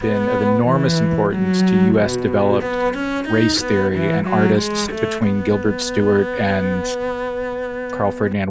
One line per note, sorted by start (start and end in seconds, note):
0.01 0.65 B3
0.65 1.30 E3
1.32 1.97 F#3
1.97 2.61 B2
2.61 2.93 B3
2.93 3.24 C#4
3.24 3.57 D#4
3.59 3.91 B3
3.95 4.24 E3
4.24 4.56 F#3
4.56 4.88 G#3
4.90 5.22 A3
5.22 8.32 B3